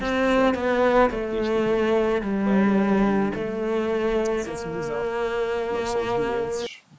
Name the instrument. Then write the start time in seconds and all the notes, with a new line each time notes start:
cello
0.00 C4
0.54 B3
1.10 A3
2.21 G3
3.34 A3
4.45 A#3